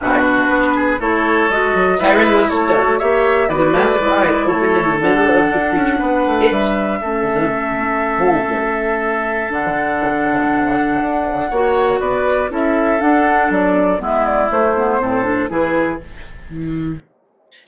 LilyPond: <<
  \new Staff \with { instrumentName = "flute" } { \time 4/4 \tempo 4 = 120 b'2 cis''4 dis''4 | e''4 cis''4 e''4 d''4~ | d''4 cis''4 fis''2~ | fis''4 e''2.~ |
e''2. fis''4~ | fis''1 | d''4 e''4 fis''4 d''4 | e''8 d''8 c''2 b'4 | }
  \new Staff \with { instrumentName = "oboe" } { \time 4/4 fis'4. gis'8 a'2 | b'4 a'4 cis''4 b'4~ | b'4 a'2. | b'2 a'2~ |
a'1~ | a'2. cis''4 | b'4 a'2. | e'2 a'4 gis'4 | }
  \new Staff \with { instrumentName = "clarinet" } { \time 4/4 d'2 e'4 fis'4 | e'4. fis'8 g'4 fis'4 | e'2 d'2~ | d'2 cis'2~ |
cis'2. d'4~ | d'2. fis'4~ | fis'4 e'4 d'2 | b4 a8 b8 c'8 d'8 e'4 | }
  \new Staff \with { instrumentName = "bassoon" } { \time 4/4 b,4 b4 a4 gis8 fis8 | gis4 a4 ais4 b8 a8 | gis4 a4 d4 d'8 cis'8 | b8 a8 g4 a2~ |
a2. d4~ | d2 d'4 ais4 | b4 cis'4 d'4 fis4 | gis4 a4 a,4 e4 | }
>>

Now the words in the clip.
eye attached. Tyron was stunned as a massive eye opened in the middle of the creature. It was a beholder. Oh, oh, hold on. I lost my I lost I lost my page. Oh. Hmm.